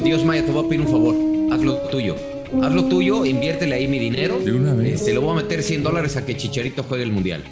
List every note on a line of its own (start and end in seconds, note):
0.00 0.83 E4
0.84 1.65 D#4
1.65 2.48 C#4
2.52 3.31 C4
3.31 4.14 C#4
4.15 4.97 F#3
4.97 5.81 G#3
5.81 6.65 C#3